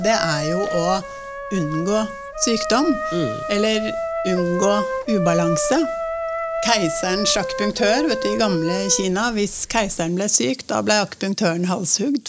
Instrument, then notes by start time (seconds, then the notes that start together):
flute
0.00 E5
0.32 D#5
1.00 C#5
2.32 D#5
3.70 E5
4.36 C5
5.05 D5
5.73 E5
7.04 D5
7.39 C5
7.75 B4
8.07 C5
8.41 B4